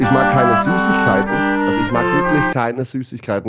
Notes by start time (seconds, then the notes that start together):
0.00 G3 A#3 D4 G4
0.35 E4
0.63 C4 F#4 A4
1.26 D4 G4 A#4
1.59 A#4
1.88 F3 F4 C5
1.94 A4
2.23 D#4 G4